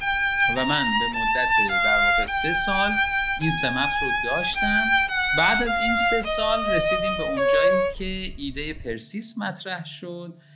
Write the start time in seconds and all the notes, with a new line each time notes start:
0.00 G5
0.56 A#5
1.13 A5
1.68 F5
2.27 G5
3.40 G#5
4.54 G5
5.08 F#5
5.66 F5
6.24 D#5
7.36 C#5